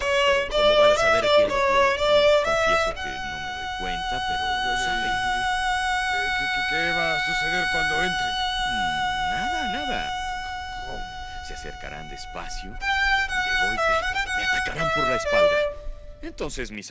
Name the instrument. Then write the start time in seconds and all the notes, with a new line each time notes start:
violin
0.00 C#5
0.51 D5
0.97 E5
1.21 D5
1.49 C#5
1.97 D5
2.44 E5
2.96 F#5
12.80 G5
13.28 F#5
13.77 E5
14.02 F#5
14.13 G5
14.26 F#5
14.78 E5
15.24 D5